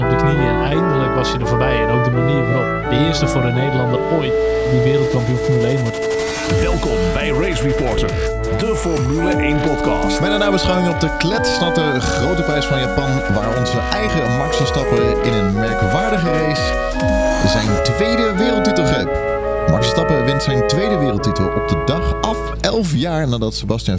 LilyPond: <<
  \new Staff \with { instrumentName = "trumpet" } { \time 4/4 \tempo 4 = 85 b'4 a'4 d''4 e''4 | fis''4. e''2~ e''8~ | e''1~ | e''4 fis''2. |
g''4 fis''2 dis''4~ | dis''4. e''8 fis''4 dis''4 | gis''4 e''4 fis''4 e''8 dis''8~ | dis''2 cis''2 | }
  \new Staff \with { instrumentName = "horn" } { \time 4/4 g'8 fis'8 e'4 a'4 b'8 cis''8 | d''4 a'2.~ | a'1~ | a'1 |
b'4 cis''2 b'4~ | b'2 cis''4 b'8 cis''8 | dis''4 cis''4 dis''4 cis''4~ | cis''4 c''4 gis'2 | }
  \new Staff \with { instrumentName = "trombone" } { \time 4/4 e'8 d'8 cis'4 d'4 g'4 | a'8 cis'8 d'4 cis'2~ | cis'1~ | cis'4 d'2.~ |
d'4 cis'2 fis'4~ | fis'4 gis'4 fis'2 | dis'4 gis'4 a'4 gis'4 | a'4 gis'8 fis'8 e'2 | }
  \new Staff \with { instrumentName = "tuba" } { \time 4/4 e4 g4 fis4 e4 | d8 e8 fis8 g8 a2~ | a1~ | a4 d'2 cis'4 |
b4 ais2 b4~ | b8 ais8 gis4 ais4 b4 | c'4 cis'4 c'4 cis'4 | fis4 gis4 cis2 | }
>>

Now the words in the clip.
op de knieën en eindelijk was hij er voorbij. En ook de manier waarop. De eerste voor een Nederlander ooit die wereldkampioen Formule 1 wordt. Welkom bij Race Reporter, de Formule 1 podcast. Met een nabeschouwing op de kletsnatte grote prijs van Japan, waar onze eigen Max Verstappen in een merkwaardige race zijn tweede wereldtitel greep. Max Verstappen wint zijn tweede wereldtitel op de dag af 11 jaar nadat Sebastian